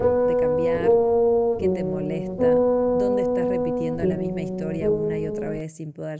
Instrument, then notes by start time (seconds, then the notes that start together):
tuba
0.00 B3
0.83 A#3
1.60 F#3
2.38 B3
4.00 F#3
4.80 G#3